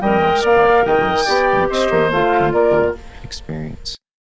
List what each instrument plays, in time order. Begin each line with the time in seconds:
0.00 bassoon G3, clarinet A#4, oboe D#5, flute G5
0.21 bassoon G#3
0.42 bassoon A#3, oboe D5, flute F5
0.85 bassoon D#3, oboe D#5, flute G5
1.25 bassoon B3, clarinet G4, oboe D5
1.69 bassoon C4, oboe C5, flute D#5
1.90 bassoon A#3
2.10 bassoon A3, clarinet F4, flute F5
2.52 bassoon A#3, oboe A#4, flute D5